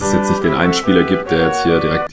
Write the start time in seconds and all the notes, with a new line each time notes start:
0.00 G3 D4 G4 B4
0.41 C4 E4 E5
0.61 F#4 A4
0.83 B3 G4 B4
1.25 A#3 F#4 C#5 F#5
1.67 B3 B4 D5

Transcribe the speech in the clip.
es jetzt nicht den einen Spieler gibt, der jetzt hier direkt